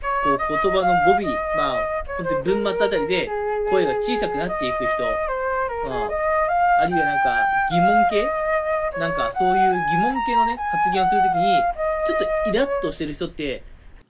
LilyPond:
\new Staff \with { instrumentName = "flute" } { \time 4/4 \tempo 4 = 148 cis''4 dis''4 f''4 dis''4~ | dis''4 cis''8 c''8 ais'2 | gis'2. dis''4~ | dis''4 c''4 ais'8 gis'8 dis''4 |
f''4 g''2 f''4 | dis''2 cis''4 fis''4 | gis''4 ais''4 gis''4 fis''4 | f''4 dis''2 cis''4 | }